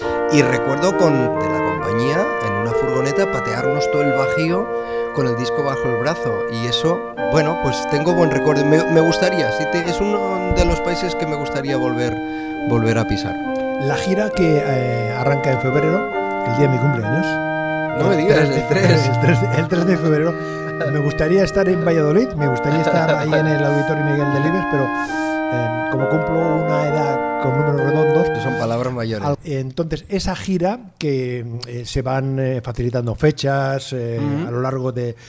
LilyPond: <<
  \new Staff \with { instrumentName = "trumpet" } { \time 4/4 \tempo 4 = 67 ais'4. c''8 d''4 e''4 | f''4 d''2. | g''4 gis''4 g''4 f''4~ | f''4 g''2. |
f''2. g''4 | f''2 dis''2~ | dis''4 f''4 g''4 gis''4 | g''4 f''2 g''4 | }
  \new Staff \with { instrumentName = "horn" } { \time 4/4 f'4 g'8 a'8 ais'2 | c''4 ais'2. | d''4 g'4 c''4 ais'4~ | ais'2. c''4~ |
c''4 ais'2.~ | ais'1~ | ais'1~ | ais'4 c''4 ais'2 | }
  \new Staff \with { instrumentName = "trombone" } { \time 4/4 d'4 dis'4 f'4 g'4 | f'1 | d'4 dis'2 d'4~ | d'4 dis'2.~ |
dis'4 d'8 c'8 d'4 dis'4~ | dis'4 d'4 g'2~ | g'4 d'4 dis'4 f'4 | dis'4. d'16 c'16 d'4 ais4 | }
  \new Staff \with { instrumentName = "tuba" } { \time 4/4 ais4 dis4 ais4 a8 g8 | a4 ais2. | b4 c'4 gis4 ais4~ | ais4 dis'4 d'4 c'8 ais8 |
gis4 ais8 gis8 g8 f8 dis4 | ais4 ais,4 dis2 | g4 ais4 dis'4 d'4 | dis'4 gis4 ais4 dis4 | }
>>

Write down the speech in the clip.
y recuerdo con de la compañía en una furgoneta patearnos todo el bajío con el disco bajo el brazo. Y eso, bueno, pues tengo buen recuerdo. Me, gustaría, sí, te- es uno de los países que me gustaría volver, volver a pisar. La gira que eh, arranca en febrero, el día de mi cumpleaños. No me digas, 3 de el febrero, 3. El 3, de, el 3 de febrero. Me gustaría estar en Valladolid, me gustaría estar ahí en el Auditorio Miguel Delibes, pero eh, como cumplo una edad con números redondos, Son palabras mayores. al- entonces esa gira que eh, se van eh, facilitando fechas a lo largo de,